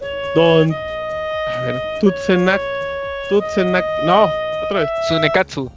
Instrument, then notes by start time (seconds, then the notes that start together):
clarinet
0.00 C#5
0.68 D#5
2.04 C#5
3.38 D#5
4.73 E5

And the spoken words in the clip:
don... A ver, Tutsenak... Tutsenak... No, otra vez. Tsunekatsu.